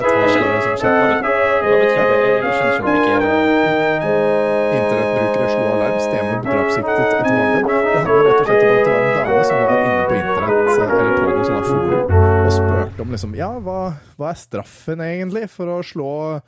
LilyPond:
<<
  \new Staff \with { instrumentName = "trumpet" } { \time 4/4 \tempo 4 = 149 e''2 fis''4 e''4 | dis''2 f''4 gis''4 | g''2 gis''2~ | gis''1 |
e''4 fis''4 gis''4 e''4 | cis''4 dis''4 e''4 fis''8 e''8 | dis''4 cis''4 b'4 ais'4 | gis'2 fis'2 | }
  \new Staff \with { instrumentName = "horn" } { \time 4/4 b'4 cis''4 dis''4 cis''4 | c''2 cis''4 ais'4~ | ais'2 c''2~ | c''1 |
gis'4 a'4 gis'2 | a'4 b'2 cis''4~ | cis''8 b'4 ais'8 gis'4 fis'4~ | fis'8 f'16 fis'16 f'4 cis'2 | }
  \new Staff \with { instrumentName = "trombone" } { \time 4/4 gis'2 a'4 gis'4~ | gis'2. f'4 | dis'1~ | dis'1 |
cis'4 dis'2 cis'8 dis'8 | e'8 fis'8 gis'2 fis'4~ | fis'4.~ fis'16 e'16 dis'8 f'16 dis'16 cis'4~ | cis'4. b8 a2 | }
  \new Staff \with { instrumentName = "tuba" } { \time 4/4 e'8 dis'8 cis'4 c'4 cis'4 | gis2 cis'4 d'4 | dis'4 dis4 gis2~ | gis1 |
cis'2 c'4 cis'4 | a4 gis2 ais4 | b4 fis4 gis4 ais8 b8 | cis'4 cis4 fis,2 | }
>>